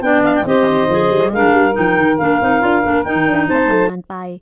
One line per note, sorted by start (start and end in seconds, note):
0.00 0.43 B3
0.00 0.45 D4
0.00 0.46 D5
0.00 0.22 G5
0.24 0.34 F5
0.35 0.46 G5
0.45 0.88 C4
0.45 0.88 G4
0.45 1.32 C5
0.45 1.32 D#5
0.88 1.09 F3
0.88 1.33 G#4
1.09 1.31 G3
1.31 1.53 G#3
1.31 1.72 D4
1.31 3.48 A#4
1.31 1.75 F5
1.53 1.74 G3
1.72 2.15 D#4
1.72 2.18 G5
1.78 1.97 F3
1.97 2.19 D#3
2.18 2.40 A#3
2.18 2.41 D4
2.18 3.03 F5
2.41 2.61 C4
2.41 2.60 D#4
2.60 2.83 D4
2.60 2.82 F4
2.82 3.05 A#3
2.82 3.04 D4
3.03 3.90 D#4
3.03 3.27 D#4
3.03 3.47 G5
3.27 3.48 D4
3.48 3.69 C4
3.48 3.90 C5
3.48 3.90 A5
3.69 3.90 A3